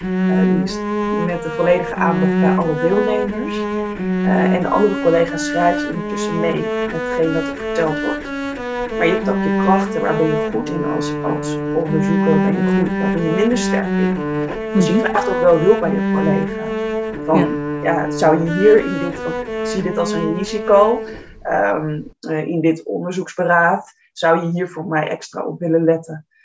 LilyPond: \new Staff \with { instrumentName = "cello" } { \time 4/4 \tempo 4 = 91 fis4 gis4 ais4 fis4 | b4 gis4 fis4 cis'4 | d'4 gis4 a8 b8 cis'8 a8 | d'8 cis'8 b8 a8 g4 a4 |
d2 g4 fis8 g8 | a8 g8 fis8 d8 a4 b8 a8 | g4 a4 d2 | d'8 cis'8 b8 a8 gis4 a4 | }